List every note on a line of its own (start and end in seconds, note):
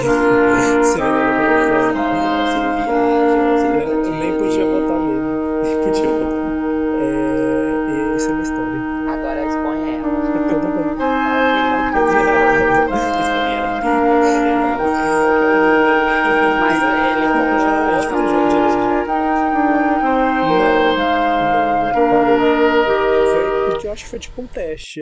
0.00 0.95 A#3
0.00 0.97 D4
0.00 0.98 F4
0.00 0.97 A#4
0.95 1.43 C4
0.95 2.87 D#4
0.95 1.93 G4
0.95 1.93 D#5
1.46 1.94 A#3
1.93 2.86 G#3
1.93 2.87 C5
1.93 3.84 F5
2.86 3.81 A#3
2.86 3.82 D4
2.86 10.96 A#4
3.83 9.04 D#3
3.83 13.82 D#4
3.83 10.97 G5
9.04 9.99 D#4
10.01 10.96 D4
10.97 11.94 C4
10.97 11.92 C5
10.97 11.92 G#5
11.92 12.89 A#3
11.92 12.86 G4
11.92 12.87 G5
12.86 13.82 G#3
12.86 13.81 C5
12.86 14.77 F5
13.82 14.77 A#3
13.82 14.77 D4
13.82 20.04 A#4
14.77 17.16 D#3
14.77 18.11 D#4
14.77 18.11 G5
17.17 18.10 D#4
18.10 19.05 D4
18.10 19.06 F4
18.10 19.06 G#5
19.06 19.52 D#4
19.06 21.93 D#4
19.06 20.96 G5
19.52 20.00 D4
20.00 20.47 C4
20.00 21.94 C5
20.47 20.95 A#3
20.95 21.90 G#3
20.95 22.38 F5
21.93 22.86 A#3
21.93 22.85 D4
21.93 23.84 A#4
22.38 23.81 D#5
22.85 23.82 D#3
22.85 23.81 G4